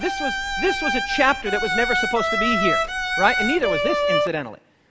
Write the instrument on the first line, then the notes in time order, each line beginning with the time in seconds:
violin
0.00 G5
1.45 F#5
2.15 E5
2.87 F#5
3.62 D5